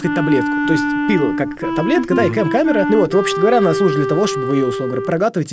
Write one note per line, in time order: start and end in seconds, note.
0.00 1.55 D4
1.59 2.07 E4
2.07 2.33 F4
2.33 2.59 E4
2.61 3.08 D4
3.08 5.15 G4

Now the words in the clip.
сказать, таблетку. То есть пил как таблетка, да, и кэм-камера. Ну вот, вообще-то говоря, она служит для того, чтобы вы ее, условно говоря, проглатывать